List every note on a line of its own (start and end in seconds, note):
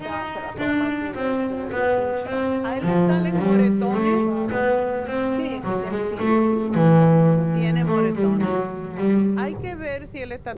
0.00 0.56 D#4
0.58 1.14 D4
1.14 1.70 C4
1.71 2.26 B3
2.26 2.82 C4
2.82 3.38 F3
3.38 3.94 G3
3.94 4.50 A3
4.51 5.06 B3
5.06 5.63 C4
5.63 5.90 F#3
5.90 6.18 G#3
6.19 6.74 A3
6.74 7.86 E3
7.87 8.15 A3
8.15 8.41 G3
8.41 8.97 F#3
8.97 9.53 G3